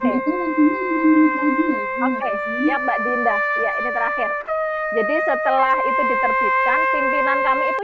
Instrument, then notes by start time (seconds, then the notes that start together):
trumpet
0.00 C5
2.20 D5
4.47 D#5
5.58 C5